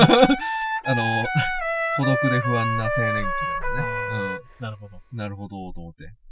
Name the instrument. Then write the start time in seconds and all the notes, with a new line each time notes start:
trumpet
0.00 F#5
0.40 A5
0.84 G#5
1.24 F#5
1.60 E5
2.02 D5
2.42 C#5
2.83 D5
3.21 C#5
3.62 B4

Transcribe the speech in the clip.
あの、孤独で不安な青年期だからね。あーなるほど。うん。なるほど、と思って。